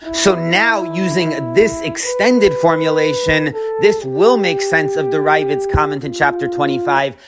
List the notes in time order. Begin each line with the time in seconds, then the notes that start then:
0.02 E4
2.03 B4
3.52 A4
4.00 G4
6.01 F4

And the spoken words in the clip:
So now using this extended formulation, this will make sense of the Ravid's comment in chapter 25.